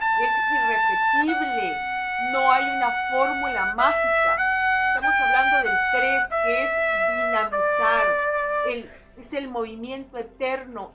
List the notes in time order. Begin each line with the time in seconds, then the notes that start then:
0.00 A5
1.27 F#5
3.78 E5
4.37 F#5
5.01 G5
5.64 F#5
6.30 E5
7.51 D5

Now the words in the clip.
es irrepetible, no hay una fórmula mágica. Estamos hablando del 3, que es dinamizar, el, es el movimiento eterno.